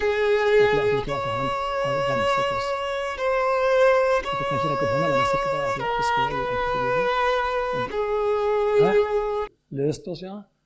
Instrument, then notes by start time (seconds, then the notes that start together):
violin
0.00 G#4
1.08 C#5
3.17 C5
4.23 C#5
5.79 A#4
6.30 B4
7.91 G#4